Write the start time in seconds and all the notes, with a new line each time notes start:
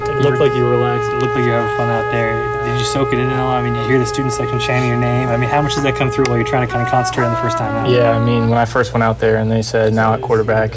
0.00 G#4
6.69 F#4
7.18 E4
7.62 C#4